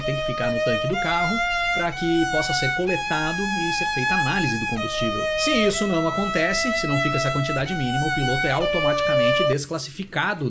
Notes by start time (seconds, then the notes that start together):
0.00 D#5
0.92 F5
1.91 F#5
2.87 G#5
4.76 D#5
5.72 E5
7.65 F#5
8.60 D5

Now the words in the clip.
tem que ficar no tanque do carro para que possa ser coletado e ser feita análise do combustível. Se isso não acontece, se não fica essa quantidade mínima, o piloto é automaticamente desclassificado